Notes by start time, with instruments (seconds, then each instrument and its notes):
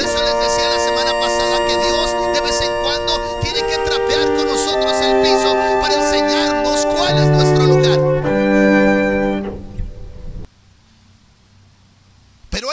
0.00 double bass A#3, cello F4, horn D5, violin A#5
3.50 double bass D#4, cello G4, horn A#4
4.12 double bass D4
4.69 double bass C4, horn D#5, violin A5
5.88 double bass D4, horn D5
7.07 double bass D3, cello F#4
7.66 horn C5
8.22 double bass G3, cello D4, horn B4, violin G5